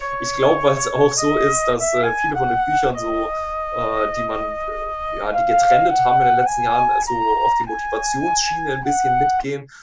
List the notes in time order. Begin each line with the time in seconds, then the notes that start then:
0.00 C#5
1.16 D#5
1.79 E5
2.03 G#5
2.33 F#5
2.93 D#5
5.31 F5
5.89 F#5
6.45 G#5
7.06 A#5
7.66 G#5
8.83 F#5